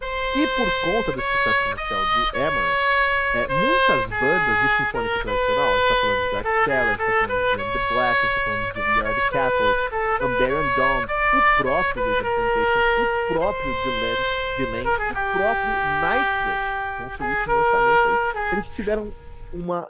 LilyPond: \new Staff \with { instrumentName = "oboe" } { \time 4/4 \tempo 4 = 103 c''2 cis''4 dis''4 | cis''2 c''4 gis'4~ | gis'8 ais'8 b'2 a'8 gis'8 | a'8 b'8 cis''2 d''8 cis''8 |
b'4 a'8 b'8 cis''4 d''4 | cis''8 b'8 ais'2 c''4~ | c''4. ais'16 gis'16 g'2~ | g'4. gis'8 ais'4. gis'8 | }